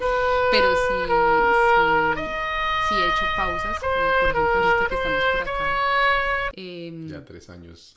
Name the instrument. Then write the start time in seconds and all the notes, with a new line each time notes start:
oboe
0.00 B4
1.08 A#4
2.16 D#5
3.81 C5
4.34 A#4
4.90 C5
5.45 C#5